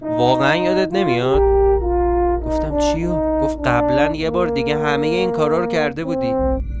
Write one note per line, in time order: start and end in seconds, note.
0.01 0.90 D#4
0.90 1.20 F4
1.21 1.80 G4
1.80 2.40 F4
2.41 2.68 D#4
2.68 2.98 D4
3.00 3.57 D#4
3.57 4.17 D4
4.18 5.98 A#3
6.02 6.60 C4